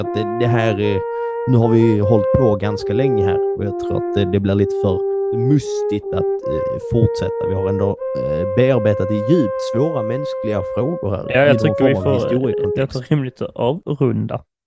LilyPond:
\new Staff \with { instrumentName = "horn" } { \time 4/4 \tempo 4 = 150 f'2 ais'2 | a'8 ais'8 c''4. ais'8 g'4~ | g'4 f'2 g'4~ | g'2 gis'4 g'4 |
c''4 ais'2. | c''1~ | c''1 | cis''2 dis''8 c''8 gis'4 | }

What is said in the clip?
att det, det här är, nu har vi hållit på ganska länge här och jag tror att det, det blir lite för mustigt att eh, fortsätta. Vi har ändå eh, bearbetat i djupt svåra mänskliga frågor här. Ja, i jag någon tycker vi får, jag historiekontext. tror rimligt att avrunda.